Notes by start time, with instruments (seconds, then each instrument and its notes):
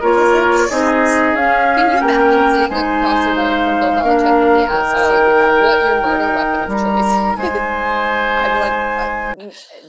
0.00 bassoon A#3, clarinet F4, oboe A#4, flute C#5
0.69 bassoon C4, clarinet D#4, oboe G#4, flute D#5
1.33 bassoon C#4, clarinet C#4, flute F5
2.00 bassoon A#3, oboe A#4, flute G5
2.68 bassoon G#3, clarinet D#4, oboe C5, flute G#5
3.35 flute F5
4.02 bassoon A#3, clarinet D4, oboe A#4
4.68 bassoon D#3, clarinet D#4, flute G5
6.04 bassoon D#4
6.67 bassoon G3, flute A#5
7.35 bassoon G#3, oboe C5, flute G#5